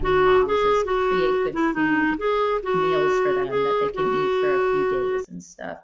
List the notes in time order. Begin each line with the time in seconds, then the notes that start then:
0.02 F#4
0.46 G#4
0.84 F#4
1.52 E4
1.73 D#4
2.17 G#4
2.63 F#4
3.47 G#4
3.94 F#4